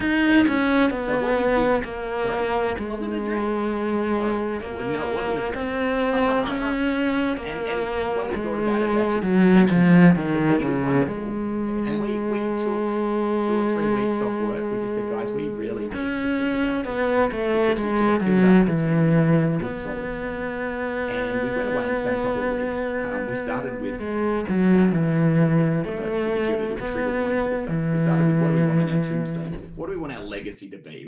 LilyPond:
\new Staff \with { instrumentName = "cello" } { \time 4/4 \tempo 4 = 65 dis'8 cis'8 b4 ais4 gis4~ | gis4 ais4 c'4 cis'4 | ais4 gis4 fis8 f8 dis8 cis8 | gis1~ |
gis4~ gis16 cis'4 b8 a8 gis8 fis16~ | fis16 e4 b2~ b8.~ | b2 gis8 fis8 e4 | a4 b4 e2 | }